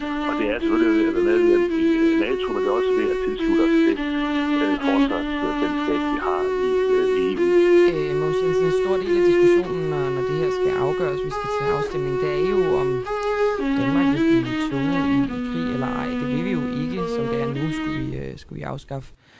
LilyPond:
\new Staff \with { instrumentName = "viola" } { \time 4/4 \tempo 4 = 106 d'4 e'4 f'4 e'4 | fis'2 e'4 d'4~ | d'8 cis'8 d'2 fis'4~ | fis'4 f'4 fis'2 |
f'4 fis'2. | gis'4 fis'2 gis'4 | cis'4 e'8 dis'8 cis'4 b4~ | b2 ais4 dis'4 | }